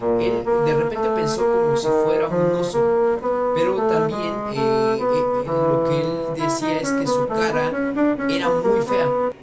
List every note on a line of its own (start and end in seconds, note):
0.00 0.44 A#2
0.45 0.90 A#3
0.94 1.37 A3
1.37 1.82 A#3
1.82 2.27 D#3
2.29 2.71 F3
2.71 3.17 A#3
3.21 3.75 B3
3.75 4.09 A3
4.10 4.54 G#3
4.54 4.98 A3
4.98 5.43 B3
5.45 6.36 E3
6.38 6.60 E4
6.60 6.82 D#4
6.82 7.04 C#4
7.04 7.27 B3
7.29 7.50 A3
7.50 7.71 B3
7.71 7.93 C#4
7.95 8.17 D4
8.17 8.40 C#4
8.42 8.62 B3
8.62 8.85 A#3
8.86 9.31 B3